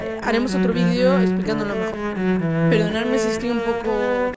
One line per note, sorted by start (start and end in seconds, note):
0.00 0.22 A3
0.24 0.48 G#3
0.48 0.72 F#3
0.73 0.95 F3
0.95 1.44 F#3
1.44 1.68 D3
1.70 1.94 A3
1.94 2.16 G#3
2.16 2.40 F#3
2.40 2.88 E3
2.92 3.40 A3
3.40 3.85 A#3
3.85 4.33 B3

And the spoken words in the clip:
haremos otro vídeo explicándolo mejor. Perdonadme si estoy un poco